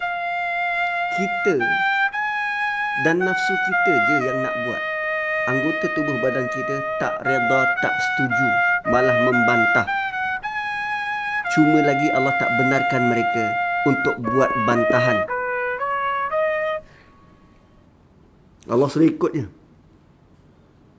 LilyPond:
\new Staff \with { instrumentName = "trumpet" } { \time 4/4 \tempo 4 = 114 f''2. g''4 | gis''2 fis''4 f''4 | dis''1~ | dis''4.~ dis''16 f''4 fis''4 f''16~ |
f''8. dis''4 f''4 g''8 fis''8 gis''16~ | gis''4.~ gis''16 f''2~ f''16~ | f''2. cis''4 | dis''4 b'4 cis''4 dis''4 | }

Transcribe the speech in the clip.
kita dan nafsu kita je yang nak buat. Anggota tubuh badan kita tak reda, tak setuju, malah membantah. Cuma lagi Allah tak benarkan mereka untuk buat bantahan. Allah suruh ikut je.